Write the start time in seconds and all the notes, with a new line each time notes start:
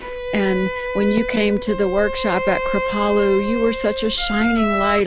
0.01 B4
1.67 C5
4.17 F5
4.57 E5